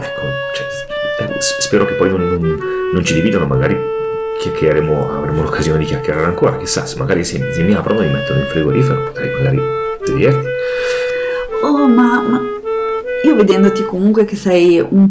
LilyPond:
\new Staff \with { instrumentName = "clarinet" } { \time 4/4 \tempo 4 = 138 cis''2 d''4 cis''4 | b'4 a'8 g'8 fis'4 b'4 | a'1~ | a'1~ |
a'4 b'4 cis''2 | a'4 b'4 a'4 g'8 a'8 | b'2~ b'8 a'8 gis'4~ | gis'4 a'4 b'4 a'4 | }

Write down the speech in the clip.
ecco, cioè, eh, spero che poi non, non, non ci dividano, magari chiacchiereremo, avremo l'occasione di chiacchierare ancora, chissà se magari se, se mi aprono e mi mettono in frigorifero potrei magari vederti oh ma, ma io vedendoti comunque che sei un